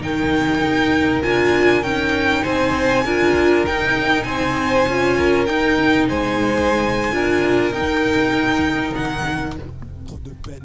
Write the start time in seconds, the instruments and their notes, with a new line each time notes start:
0.00 cello D#3, viola D#4, violin A#4 G5
0.60 cello D#4
1.22 cello D4, viola F4, violin G#5
1.82 cello C#4, viola D#4, violin G5
2.42 cello C4, violin C5 G#5
3.05 cello D4, viola F4, violin A#4
3.66 viola D#4, cello D#4, violin G5
4.23 cello C4, violin C5 G#5
4.87 cello C#4, viola F4
5.17 violin A#4
5.46 viola D#4, cello D#4, violin G5
6.08 cello G#3, violin C5 G#5
7.11 cello D4, viola F4, violin A#4
7.70 cello D#4, viola D#4, violin G5
8.95 cello D#3, violin F#5